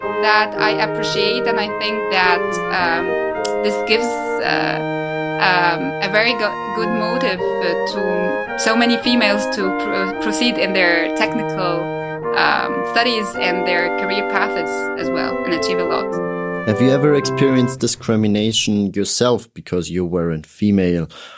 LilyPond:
<<
  \new Staff \with { instrumentName = "trumpet" } { \time 4/4 \tempo 4 = 108 c''4 ais'2 c''4 | d''4 dis''4 f''2 | g''2.~ g''16 ais''8.~ | ais''16 gis''4 ais''4 gis''4 g''8.~ |
g''16 gis''4 f''4 g''4.~ g''16~ | g''2 d''2 | f''2. e''4~ | e''4 d''4.~ d''16 c''4~ c''16 | }
  \new Staff \with { instrumentName = "horn" } { \time 4/4 gis'4 g'8 gis'8 ais'4 gis'4~ | gis'4 g'4 c''4 ais'4~ | ais'1~ | ais'16 c''4 cis''4 c''4 cis''8.~ |
cis''16 c''4 ais'2~ ais'8.~ | ais'1 | g'1 | a'2 g'2 | }
  \new Staff \with { instrumentName = "trombone" } { \time 4/4 dis'1 | f'4 dis'2 d'4 | dis'2.~ dis'16 f'8.~ | f'4~ f'16 ais4 dis'4 ais'8.~ |
ais'16 dis'4 f'4 dis'4.~ dis'16~ | dis'2 f'2 | d'2. c'4~ | c'2 b4 e'4 | }
  \new Staff \with { instrumentName = "tuba" } { \time 4/4 gis4 dis4 g4 gis4 | g8 f8 c'8 ais8 gis4 ais4 | dis2.~ dis16 ais8.~ | ais16 f4 g4 gis4 ais8.~ |
ais16 c'4 d'4 dis'4.~ dis'16~ | dis'16 dis4.~ dis16 ais2 | b2. c'8 b8 | a8 g8 f4 g4 c4 | }
>>